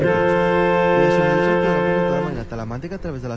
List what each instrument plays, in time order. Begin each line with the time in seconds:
0.00 tuba F3, cello F4, saxophone A4, clarinet C5